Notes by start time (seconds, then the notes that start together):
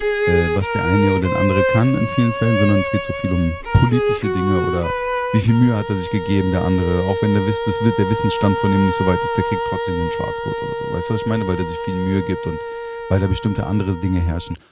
0.00 G#4
0.61 A#4
1.23 C5
1.80 C#5
3.64 A#4
3.91 G#4
4.23 F#4
4.82 B4
5.47 A#4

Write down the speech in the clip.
äh, was der eine oder der andere kann in vielen Fällen, sondern es geht so viel um politische Dinge oder wie viel Mühe hat er sich gegeben, der andere. Auch wenn der, Wiss, das, der Wissensstand von ihm nicht so weit ist, der kriegt trotzdem einen Schwarzgurt oder so. Weißt du, was ich meine? Weil der sich viel Mühe gibt und weil da bestimmte andere Dinge herrschen.